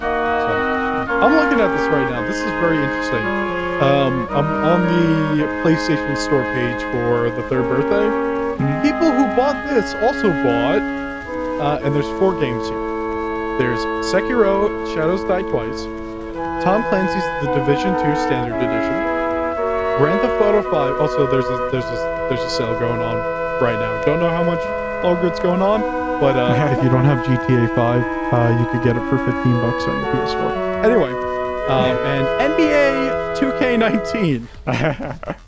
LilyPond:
<<
  \new Staff \with { instrumentName = "flute" } { \time 4/4 \tempo 4 = 56 dis''4 cis''4 c''4 cis''4 | dis''8 cis''8 c''2 cis''4 | dis''4 e''2.~ | e''2.~ e''16 gis''8.~ |
gis''16 fis''4 e''2 dis''8.~ | dis''16 e''2.~ e''8. | fis''4 gis''2. | fis''8 e''8 dis''4 e''2 | }
  \new Staff \with { instrumentName = "oboe" } { \time 4/4 fis'4 f'8 g'8 gis'2 | ais'4 gis'2 g'4 | gis'2. cis''4~ | cis''2.~ cis''16 b'8.~ |
b'8. a'8 gis'4 cis''4 b'8.~ | b'1~ | b'2. cis''4~ | cis''4 b'2. | }
  \new Staff \with { instrumentName = "clarinet" } { \time 4/4 ais8 c'8 cis'4 dis'4 f'4 | dis'2. cis'4 | c'4 cis'4. dis'8 e'4~ | e'1~ |
e'16 dis'4 e'4 fis'4.~ fis'16~ | fis'16 gis'2.~ gis'8. | dis'4 e'2. | fis'4. gis'16 a'16 gis'2 | }
  \new Staff \with { instrumentName = "bassoon" } { \time 4/4 dis4 ais4 gis4 g16 f8. | g4 gis2 ais4 | gis4 cis'4. b8 a4~ | a2.~ a16 e8.~ |
e16 b4 cis'8 b8 ais4 b8.~ | b16 e2~ e8. gis4 | b4 e'4 dis'4 cis'8 b8 | a8 fis8 b8 b,8 e2 | }
>>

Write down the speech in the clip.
So, I'm looking at this right now. This is very interesting. Um, I'm on the PlayStation Store page for the third birthday. Mhm. People who bought this also bought, uh, and there's four games here. There's Sekiro: Shadows Die Twice, Tom Clancy's The Division 2 Standard Edition, Grand Theft Auto 5. Also, there's a there's a there's a sale going on right now. Don't know how much longer it's going on, but uh, if you don't have GTA 5, uh, you could get it for 15 bucks on your PS4. Anyway, um, and NBA 2K19.